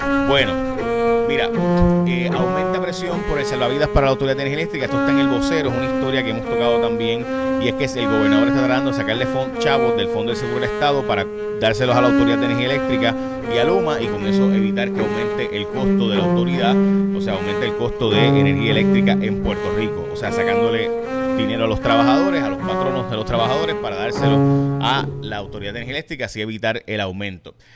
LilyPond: \new Staff \with { instrumentName = "double bass" } { \time 4/4 \tempo 4 = 77 cis'8 c'8 ais4 f4 fis4 | gis2~ gis16 cis'4 c'8.~ | c'16 ais4 c'4 cis'4. c'16~ | c'16 ais4 gis2 cis'8.~ |
cis'16 c'4 ais8. gis16 g4 gis8.~ | gis16 g8 f8 g4 gis4 cis8. | g4 gis4 ais4 c'4 | cis'4 fis4 gis4 cis4 | }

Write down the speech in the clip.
Bueno, mira, eh, aumenta presión por el salvavidas para la Autoridad de Energía Eléctrica. Esto está en el vocero, es una historia que hemos tocado también. Y es que el gobernador está tratando de sacarle chavos del Fondo del Seguro del Estado para dárselos a la Autoridad de Energía Eléctrica y a Luma y con eso evitar que aumente el costo de la autoridad, o sea, aumente el costo de energía eléctrica en Puerto Rico. O sea, sacándole dinero a los trabajadores, a los patronos de los trabajadores para dárselo a la Autoridad de Energía Eléctrica, así evitar el aumento.